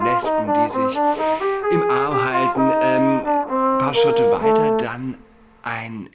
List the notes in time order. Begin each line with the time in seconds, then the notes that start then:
0.00 F4
0.24 D#4
0.46 D4
0.72 C4
0.93 D4
1.17 D#4
1.40 G4
1.62 G#4
2.11 G4
2.32 F4
2.57 D#4
3.24 D4
3.48 C4
3.92 A#3
4.40 A3